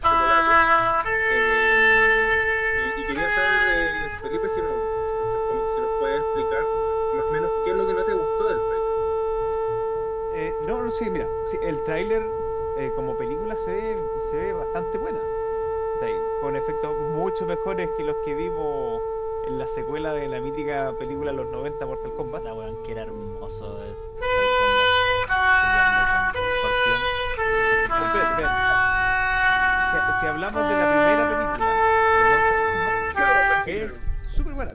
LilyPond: \new Staff \with { instrumentName = "oboe" } { \time 4/4 \tempo 4 = 57 e'4 a'2 gis'4 | a'1~ | a'1~ | a'1~ |
a'1~ | a'2. b'4 | fis'4 b'4 a'8 e'8 fis'4~ | fis'4 d'4 a'4. g'8 | }